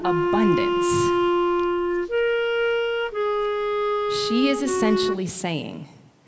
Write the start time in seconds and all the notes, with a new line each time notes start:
0.00 F4
2.08 A#4
3.11 G#4
4.63 F#4